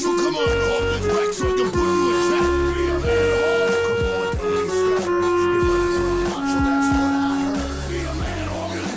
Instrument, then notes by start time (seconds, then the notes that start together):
clarinet
0.00 F4
0.35 A#4
0.99 G#4
1.37 F#4
1.71 F4
3.02 A#4
4.39 G#4
4.67 F#4
5.03 F4
6.34 C#4